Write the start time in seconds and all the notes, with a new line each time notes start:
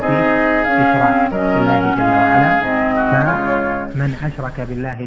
0.00 C4 D#4 G#4 D#5
0.64 C#4 F5
0.99 C4
1.30 F#3 C#4 A#4 D#5
1.65 F5
1.80 F#5
1.96 G#3 G#4 F5
2.60 G#2 C4 D#5
2.95 F#4
3.24 C#3 G#3 F4 C#5